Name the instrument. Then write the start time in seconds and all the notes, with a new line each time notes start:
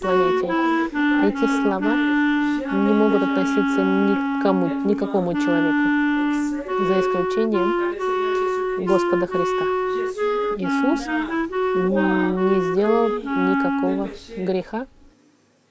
clarinet
0.01 F#4
0.46 E4
0.91 D4
1.31 C#4
1.78 D4
2.63 C#4
5.31 D4
6.64 F#4
7.50 F4
7.96 F#4
8.82 F4
9.27 F#4
10.14 G#4
10.58 C#4
11.03 D#4
11.26 E4
11.48 F#4
11.91 D#4
12.32 F#4
12.79 G#4
13.21 C#4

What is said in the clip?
планете. Эти слова не могут относиться никому, никакому человеку, за исключением Господа Христа. Иисус не сделал никакого греха.